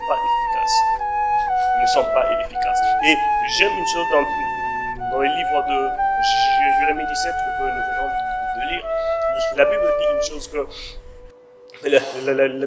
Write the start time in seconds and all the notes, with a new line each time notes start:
0.00 A#5
0.47 A5
0.98 G#5
1.47 F#5
1.96 E5
2.52 F#5
2.99 G#5
3.47 A5
4.97 F#5
5.96 G5
6.94 F#5
8.81 E5
9.56 D5